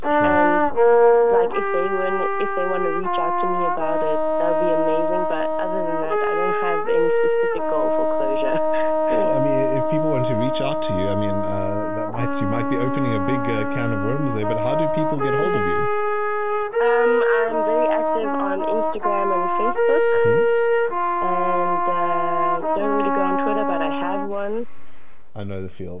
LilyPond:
\new Staff \with { instrumentName = "trombone" } { \time 4/4 \tempo 4 = 79 d'4 ais4 g'2 | f'4 dis'2. | gis'4 ais'4 dis'2~ | dis'1 |
cis'2. dis'4 | gis'2 ais'4 dis'4 | cis'8 dis'8 f'4 ais'4. f'8~ | f'4.~ f'16 dis'16 cis'2 | }